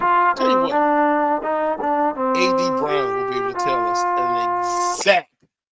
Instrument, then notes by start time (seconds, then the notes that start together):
trombone
0.00 F4
0.36 C4
0.69 D4
1.42 D#4
1.80 D4
2.15 C4
2.87 G4
3.55 F4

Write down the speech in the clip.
tell you what, AD Brown will be able to tell us an exact